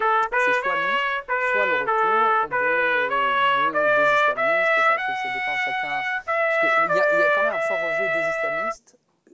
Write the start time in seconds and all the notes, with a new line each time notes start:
0.00 A4
0.32 B4
0.62 C#5
1.28 B4
1.86 A4
2.51 B4
3.09 C#5
3.73 D5
4.36 E5
4.97 F#5
6.26 E5
6.88 D5
7.51 E5